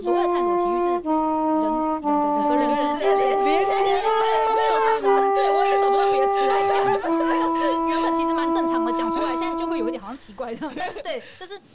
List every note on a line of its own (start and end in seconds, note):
0.00 1.00 F4
1.01 1.99 D#4
1.99 2.99 D4
2.99 3.99 G4
4.00 5.00 A4
5.00 7.00 G4
7.00 10.00 E4